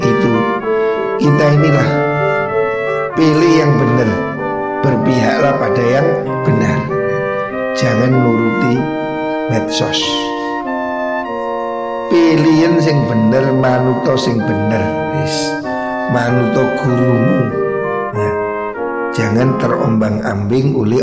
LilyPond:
<<
  \new Staff \with { instrumentName = "trumpet" } { \time 4/4 \tempo 4 = 96 d''4 cis''4 d''8 e''8 f''4 | e''4 d''2. | dis''4 d''4 c''4 d''4 | dis''4 f''4 g''4. gis''8 |
ais''4 a''4 ais''2~ | ais''2. g''4~ | g''4 a''4 g''4 dis''4 | d''4 c''4 ais'4 gis'4 | }
  \new Staff \with { instrumentName = "horn" } { \time 4/4 ais'4 a'4. cis''8 d''4 | cis''4 a'2 g'4~ | g'2. b'4 | c''4 ais'2.~ |
ais'4 dis''4 cis''2 | d''2. ais'4~ | ais'4 dis''4 d''4 c''4 | ais'4 gis'4 f'2 | }
  \new Staff \with { instrumentName = "trombone" } { \time 4/4 g'8 f'8 e'4 f'8 g'8 a'4~ | a'8 g'8 f'4. e'8 d'4~ | d'8 c'4 b8 dis'4 g'4~ | g'4 f'4 dis'2 |
f'1~ | f'2. dis'4~ | dis'4 fis'4 g'2~ | g'8 f'8 dis'4 cis'4 c'4 | }
  \new Staff \with { instrumentName = "tuba" } { \time 4/4 g4 a8 g8 f8 e8 d8 g8 | a4 d4 d'8 c'8 b4 | c'4 g4 c4 g4 | c'4 d'4 dis'2 |
d'4 c'4 ais2~ | ais2. dis4 | dis'8 d'8 c'4 b4 c'4 | g4 gis4 ais4 f4 | }
>>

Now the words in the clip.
itu. Kita inilah pilih yang benar, berpihaklah pada yang benar. Jangan nuruti medsos. Pilihan sing bener manuto sing bener wis. Manuto gurumu. Ya. Jangan terombang ambing oleh